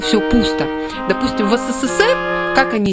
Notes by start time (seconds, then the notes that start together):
0.00 D#3 D#4 G4 A#4
0.89 G#3 C4 D#4 C5
1.84 F3 F4 G#4 D5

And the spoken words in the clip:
все пусто. Допустим, в СССР как они